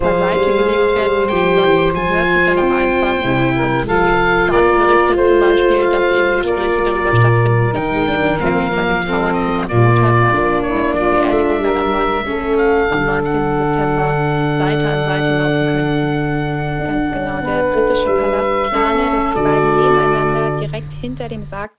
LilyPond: <<
  \new Staff \with { instrumentName = "oboe" } { \time 4/4 \tempo 4 = 93 f''2 g''4 gis''4 | g''2 f''4 d''4 | c''4 f''4 d''2 | g''4 f''4. dis''8 d''4~ |
d''8 cis''8 d''8 e''2 f''8~ | f''8 fis''2.~ fis''8~ | fis''1 | e''2 d''2 | }
  \new Staff \with { instrumentName = "saxophone" } { \time 4/4 c''1~ | c''4. ais'8 a'4 ais'4 | c''2 ais'2~ | ais'2 a'4 f'4~ |
f'8 e'8 f'4 ais'4 a'4~ | a'1~ | a'2. b'4~ | b'4 a'2. | }
  \new Staff \with { instrumentName = "viola" } { \time 4/4 gis'2 g'4 f'4~ | f'4 e'4 f'2~ | f'1 | dis'8 d'8 c'8 ais8 c'4 ais4 |
d'2. cis'4 | d'1~ | d'1~ | d'4 cis'4 fis'2 | }
  \new Staff \with { instrumentName = "tuba" } { \time 4/4 f8 g8 gis8 g8 f8 e8 f4 | c'4 c4 f4 ais4 | a2 ais4 ais,4 | dis4 f2 ais,4 |
ais4. a8 g4 a4 | d1~ | d2 d'8 cis'8 b8 a8 | g4 a4 d2 | }
>>